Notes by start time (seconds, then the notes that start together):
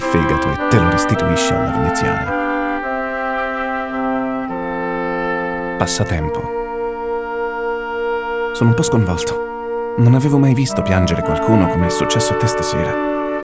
0.00 C4 E4 G4 C5
0.56 B3 D4 D5
1.13 A#3 C4 E5
1.67 A3 A4 F5
2.24 B3 D4 G4
2.81 C4 E5
3.90 C3
4.48 F3 A4 F5
6.16 A#3 D4 A#4
10.66 G3 E5
11.20 A3 C#4 A4
11.76 D3 F#4 D5
12.90 D4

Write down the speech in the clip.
fegato e te lo restituisce alla veneziana. Passatempo. Sono un po' sconvolto. Non avevo mai visto piangere qualcuno come è successo a te stasera.